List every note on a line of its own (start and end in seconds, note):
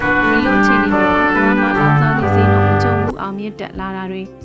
0.00 0.21 B3
0.00 2.12 D4
0.00 0.42 F#4
0.00 0.65 B4
0.22 0.44 A3
0.44 0.88 G3
0.44 0.88 G4
0.67 0.89 C5
0.89 1.32 F#3
0.89 1.55 A4
0.89 1.34 D5
1.32 1.76 G3
1.32 1.76 B4
1.55 2.00 G4
1.76 2.20 D3
1.76 2.20 A4
2.00 2.22 F#4
2.12 2.20 C4
2.20 3.08 G2
2.20 3.09 B3
2.20 3.10 D4
2.20 3.10 G4